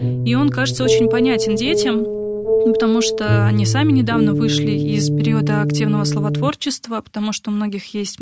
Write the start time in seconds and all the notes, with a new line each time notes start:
0.00 B2
0.83 A3
1.65 G#3
2.44 A3
3.27 A2
4.11 D3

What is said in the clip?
и он кажется очень понятен детям, потому что они сами недавно вышли из периода активного словотворчества, потому что у многих есть